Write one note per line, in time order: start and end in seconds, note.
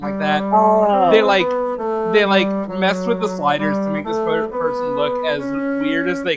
0.01 0.90 G3
0.91 1.36 C4
1.37 1.77 B3
1.77 2.22 A3
2.24 2.67 G3
2.67 3.57 F#3
3.57 4.02 G3
4.03 4.48 A3
4.51 5.36 B3
5.36 6.26 C#4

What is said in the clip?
like that oh, they like they like messed with the sliders to make this per- person look as weird as they